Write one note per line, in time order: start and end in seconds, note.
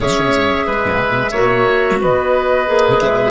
0.00 0.67 C#4
0.00 1.33 G#4
0.00 0.66 C#5
0.00 2.01 E5
0.66 1.32 G#3
0.66 1.31 B4
1.31 1.99 A#3
1.31 2.66 F#4
1.31 1.97 C#5
2.00 2.68 B3
2.00 3.30 B4
2.00 3.00 D#5
2.66 3.01 A#3
2.66 3.30 G#4
3.00 3.30 G#3
3.00 3.30 E5